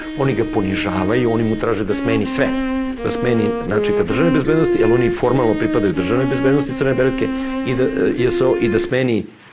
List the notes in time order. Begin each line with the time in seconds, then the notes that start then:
0.00 D#4
1.89 C#4
2.22 C4
2.97 A#3
3.69 G#3
4.06 C4
4.44 F4
5.22 D#4
5.93 C#4
6.67 C4
8.16 F4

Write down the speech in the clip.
oni ga ponižavaju, oni mu traže da smeni sve da smeni načika državne bezbednosti, jer oni formalno pripadaju državnoj bezbednosti Crne Beretke i da, JSO, i da smeni